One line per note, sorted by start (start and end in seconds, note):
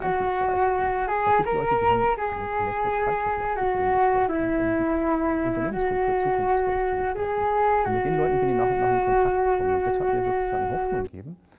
0.01 1.07 F#4
1.07 1.43 G#4
1.44 2.16 A#4
2.17 3.56 G#4
3.56 4.27 F#4
4.28 5.71 E4
5.71 7.14 F#4
7.14 7.84 G#4
7.84 11.06 F#4